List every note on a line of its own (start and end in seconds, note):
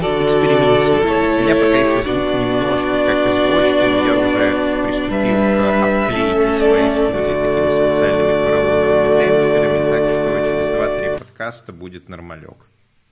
0.00 1.03 D3
0.00 1.02 F#4
0.00 1.78 A4
0.00 1.03 D5
1.03 2.05 A3
1.03 2.04 E4
1.03 2.05 C#5
1.81 2.04 G4
2.04 5.08 B3
2.04 6.11 D4
2.04 5.09 F#4
2.04 5.10 D5
5.08 6.10 G3
5.08 6.11 B4
5.08 6.60 E5
6.11 7.12 A3
6.11 7.12 C#4
6.11 7.12 A4
6.60 11.17 D5
7.12 11.18 D3
7.12 11.18 A3
7.12 11.18 F#4